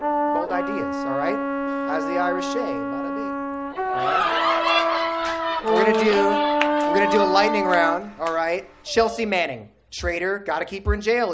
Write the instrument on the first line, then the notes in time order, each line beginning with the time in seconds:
trombone
0.00 D4
0.48 C#4
3.76 F#4
4.23 E4
5.62 A3
6.13 D4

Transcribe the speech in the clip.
Bold ideas, all right? As the Irish say, bada bing. Right? We're gonna do we're gonna do a lightning round, all right? Chelsea Manning, traitor, gotta keep her in jail.